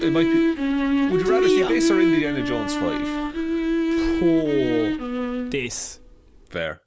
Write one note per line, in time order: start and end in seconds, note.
0.00 0.56 E4
0.56 1.10 C#4
1.10 1.66 F#4
1.67 2.22 E4
2.22 3.33 D4
3.33 4.44 E4
4.45 4.98 D#4
4.98 5.54 B3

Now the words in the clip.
It- it, might be. Would you rather me, see um, this or Indiana Jones Five? Oh, this. Fair.